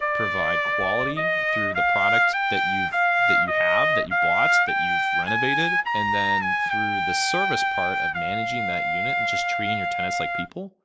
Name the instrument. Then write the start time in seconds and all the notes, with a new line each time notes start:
trumpet
0.00 D5
1.15 D#5
1.74 F5
2.33 G5
2.92 F5
3.47 D#5
4.10 F5
4.67 G5
5.25 G#5
5.85 A#5
6.41 G#5
6.70 G5
8.14 F5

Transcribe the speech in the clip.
provide quality through the product that you've that you have that you bought that you've renovated and then through the service part of managing that unit and just treating your tenants like people